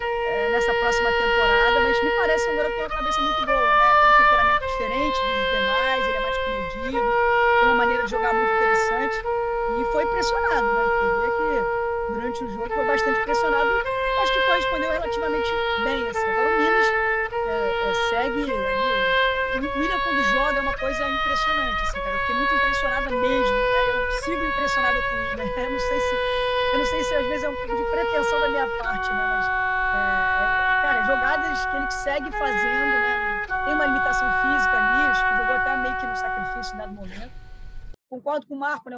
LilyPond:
\new Staff \with { instrumentName = "oboe" } { \time 4/4 \tempo 4 = 52 ais'2~ ais'8 dis''8 d''4 | c''2 ais'4 a'4 | ais'2. a'8 ais'8 | c''4 ais'4 a'4 ais'4 |
c''4 cis''4 dis''4 cis''4 | b'4 cis''4 b'2 | ais'4 fis'2. | gis'4 fis'2. | }